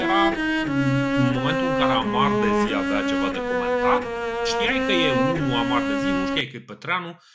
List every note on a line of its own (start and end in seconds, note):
0.00 0.34 E4
0.35 0.67 D#4
0.67 1.34 C#4
1.34 2.02 C4
2.02 2.68 G#3
2.68 3.35 C#4
3.35 4.02 B3
4.02 4.68 A#3
4.68 5.35 C4
5.38 6.39 C#4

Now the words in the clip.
era în momentul în care Amar de zi avea ceva de comentat, știai că e unul Amar de zi, nu știai că e Petreanu,